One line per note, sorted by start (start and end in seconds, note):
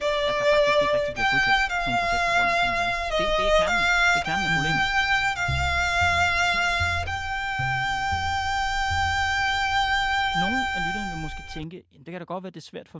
0.01 1.14 D5
1.16 1.69 G5
1.69 3.10 F5
3.10 3.67 D#5
3.67 4.23 F5
4.24 5.35 G5
5.35 7.05 F5
7.06 11.59 G5